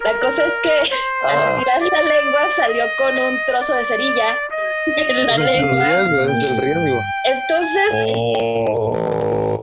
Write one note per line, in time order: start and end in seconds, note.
0.00 0.90 A#4
0.91 1.80 C5
1.80 2.68 D5
2.68 3.57 D#5
3.60 4.49 D5
4.50 5.37 D#5
5.37 6.26 F5
6.27 7.60 G5
7.60 8.05 G#5